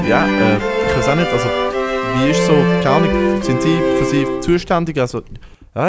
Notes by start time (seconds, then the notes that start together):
0.00 G3 D4 B4 G5
0.58 A3 A4 C5 F5
1.14 B3 G4 D5
1.72 C4 C5 E5
2.27 F3 A4 D5
2.83 G3 G4 B4
3.10 F4
3.39 C3 E4 G4 C5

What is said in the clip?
ja, äh, ich weiß auch nicht, also wie ist so, keine Ahnung, sind Sie für Sie zuständig? Also, ah